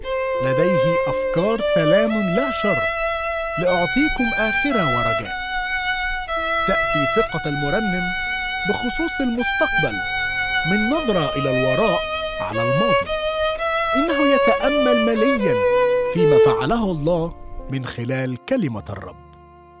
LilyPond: \new Staff \with { instrumentName = "violin" } { \time 4/4 \tempo 4 = 115 c''2. d''4 | e''2. fis''4 | g''4 e''4 fis''2 | e''2 fis''2~ |
fis''2 g''4 fis''4~ | fis''4 dis''2. | cis''4 dis''4 e''4 cis''4 | d''4 cis''8 b'4. a'4 | }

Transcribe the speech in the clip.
لديه أفكار سلام لا شر لأعطيكم آخرة ورجاء. تأتي ثقة المرنم بخصوص المستقبل من نظرة إلى الوراء على الماضي. إنه يتأمل مليا فيما فعله الله من خلال كلمة الرب.